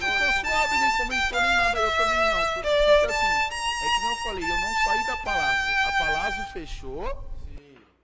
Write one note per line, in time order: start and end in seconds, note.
0.00 0.43 G5
0.43 1.09 A5
1.10 1.32 G5
1.33 1.74 F5
1.74 2.62 E5
2.63 3.07 D5
3.08 3.50 A5
3.50 4.38 A#5
4.41 5.25 A5
5.25 6.56 G5